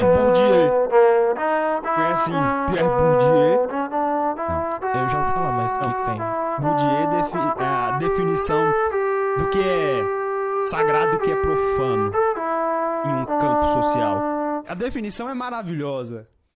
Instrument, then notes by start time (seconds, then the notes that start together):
trombone
0.00 B3
0.90 A#3
1.36 D#4
1.84 E4
2.30 C#4
2.77 B3
3.69 C#4
3.90 D4
4.36 E4
4.81 F#4
6.17 E4
6.62 D4
7.33 E4
7.58 F#4
8.02 G4
8.48 A4
8.91 G4
10.76 A4
11.20 G4
12.13 A4
12.35 E4
13.27 D4